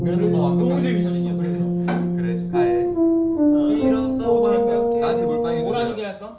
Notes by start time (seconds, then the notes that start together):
0.00 F3
2.53 F4
2.94 E4
3.36 D4
3.80 C4
4.23 A#3